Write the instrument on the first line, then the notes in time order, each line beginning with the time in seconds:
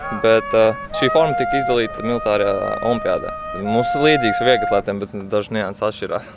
flute
0.01 C#5
0.90 D#5
1.17 F5
1.79 D#5
3.63 F5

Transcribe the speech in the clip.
bet uh, šī forma tika izdalīta militārajā olimpiādā. Mums ir līdzīgs vieglatlētiem, bet daži nianses atšķirās.